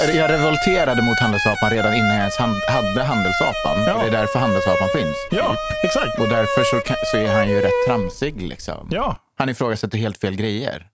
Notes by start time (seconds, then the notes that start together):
0.00 F5
0.88 F#5
1.32 G#5
1.54 F#5
1.76 F5
2.19 D#5
3.11 F5
3.51 D#5
3.97 C#5
5.31 D#5
6.18 C#5
6.85 D#5
7.26 C#5
7.46 B4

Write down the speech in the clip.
jag, jag revolterade mot handelsapan redan innan jag ens hand, hade handelsapan. Ja. Och det är därför handelsapan finns. ja, Typ. exakt. Och därför så, så är han ju rätt tramsig. Liksom. Ja, Han ifrågasätter helt fel grejer.